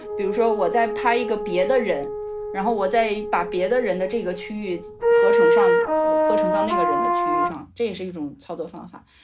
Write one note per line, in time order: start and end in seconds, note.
0.00 5.00 G#4
5.02 5.85 A#4
5.87 6.69 D#4
6.69 7.52 F4